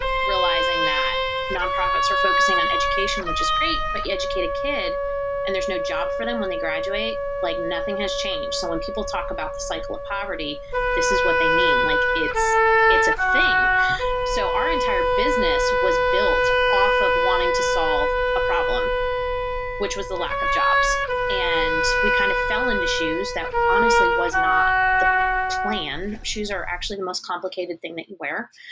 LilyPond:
\new Staff \with { instrumentName = "oboe" } { \time 4/4 \tempo 4 = 74 c''2 cis''2 | dis''4 cis''2.~ | cis''1~ | cis''4~ cis''16 b'2 a'8.~ |
a'16 fis'4 b'2~ b'8.~ | b'1~ | b'4 cis''4 b'2~ | b'4 ais'4 fis'2 | }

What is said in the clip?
realizing that nonprofits are focusing on education, which is great, but you educate a kid and there's no job for them when they graduate, like, nothing has changed. So, when people talk about the cycle of poverty, this is what they mean. Like, it's it's a thing. So our entire business was built off of wanting to solve a problem, which was the lack of jobs. And we kind of fell into shoes that honestly was not the plan. Shoes are actually the most complicated thing that you wear.